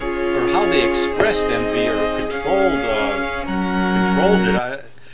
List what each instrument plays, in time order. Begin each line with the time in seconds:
0.00 cello C#4, viola F4, violin G#4 C#5
1.12 cello C4, viola D#4, violin D#5
2.30 cello C#4, viola C#4, violin F5
3.45 cello F#3, violin A#4 F#5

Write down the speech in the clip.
or how they expressed envy or controlled uh, controlled it I,